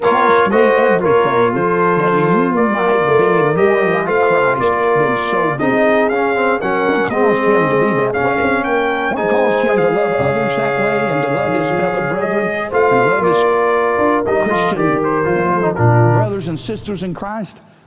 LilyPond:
<<
  \new Staff \with { instrumentName = "trumpet" } { \time 4/4 \tempo 4 = 118 cis''4 dis''4 cis''4 c''4~ | c''4 d''2 dis''4 | f''4 d''2 dis''4 | f''4 fis''4 dis''2 |
f''4 g''4 gis''4~ gis''16 f''8.~ | f''1 | dis''4 f''4 d''2 | dis''4 d''8 c''4. ais'4 | }
  \new Staff \with { instrumentName = "horn" } { \time 4/4 ais'4 c''4 ais'4 a'4~ | a'4 ais'2. | c''4 ais'2 gis'4~ | gis'4 ais'4 gis'2~ |
gis'4 ais'4 c''4. cis''8~ | cis''1~ | cis''4 c''4 ais'2~ | ais'8 a'8 ais'4. a'8 f'4 | }
  \new Staff \with { instrumentName = "trombone" } { \time 4/4 f'4 fis'4 f'2~ | f'2. g'4 | f'2. dis'4 | cis'8 c'8 cis'4 c'2 |
cis'2 dis'4 gis'4~ | gis'1~ | gis'4 f'2. | dis'8 f'8 g'4 f'8. dis'16 d'4 | }
  \new Staff \with { instrumentName = "tuba" } { \time 4/4 ais4 a4 ais4 f4~ | f4 ais4 a4 g4 | a4 ais2 c'4 | cis'4 fis4 gis2 |
cis'8 c'8 ais4 gis2 | cis2~ cis8 dis8 f8 fis8 | gis4 a4 ais4. d'8 | g8 f8 dis4 f4 ais,4 | }
>>